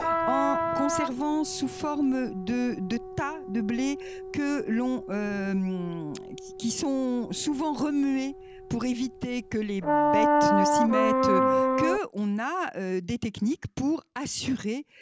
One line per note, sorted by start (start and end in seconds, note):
0.00 1.09 E4
1.09 9.82 F#4
9.83 10.88 D4
10.88 11.98 C4